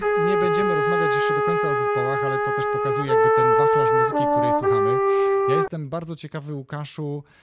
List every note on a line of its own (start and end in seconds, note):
0.01 3.06 G#4
3.07 4.12 A4
4.12 4.62 D4
4.62 5.68 G4